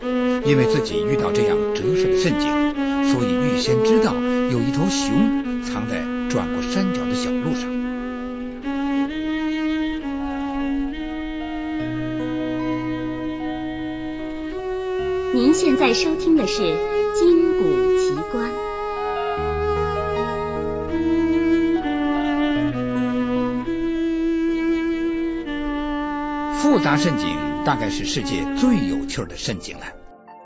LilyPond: \new Staff \with { instrumentName = "viola" } { \time 4/4 \tempo 4 = 66 b8 a8 gis4 fis8 d'8 cis'8 b8 | a8 b8 cis'4 b2~ | b4. cis'8 dis'4 cis'4 | dis'1 |
fis'2 gis'4 fis'4 | gis'2. e'4 | d'4 b4 e'2 | d'2. cis'4 | }